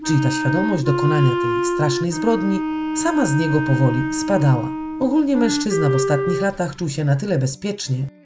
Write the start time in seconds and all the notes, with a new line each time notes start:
0.00 D#4
0.82 F4
2.07 D#4
5.28 D4
5.66 G4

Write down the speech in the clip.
czyli ta świadomość dokonania tej strasznej zbrodni, sama z niego powoli spadała. Ogólnie mężczyzna w ostatnich latach czuł się na tyle bezpiecznie,